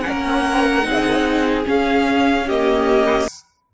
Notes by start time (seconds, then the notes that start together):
0.00 A#3 C#4 A#4 F#5
0.82 C4 D#4 G#4
1.64 C#4 F5
2.46 A#3 G4 D#5